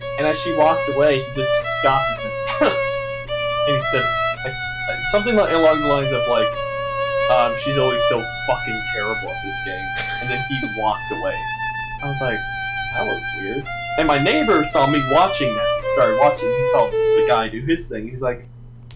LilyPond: \new Staff \with { instrumentName = "violin" } { \time 4/4 \tempo 4 = 110 cis''2~ cis''8 d''8 e''4 | cis''2 d''4 e''4 | fis''2 e''4 d''4 | cis''2 d''4 fis''4~ |
fis''4 g''2. | a''2 g''2~ | g''4 f''2 e''4 | d''4 c''4 b'4 a'4 | }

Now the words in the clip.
And as she walked away, he just scoffed and said, and he said something like, along the lines of like, um, "She's always so fucking terrible at this game." And then he walked away. I was like, that was weird. And my neighbor saw me watching this and started watching. He saw the guy do his thing. He's like,